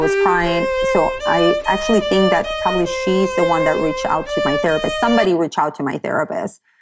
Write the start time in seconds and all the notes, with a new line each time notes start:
0.01 G4
0.43 C5
1.20 D5
1.64 D#5
2.01 D5
2.43 D#5
2.84 C5
4.26 D5
4.68 D#5
5.06 D5